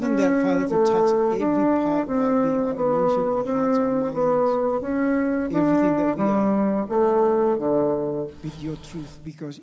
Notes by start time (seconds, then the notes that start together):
0.00 C#4
0.69 A3
1.38 D4
2.06 C4
2.76 B3
3.44 C4
4.13 B3
4.81 C#4
5.52 D4
6.17 G3
6.89 A3
7.58 D3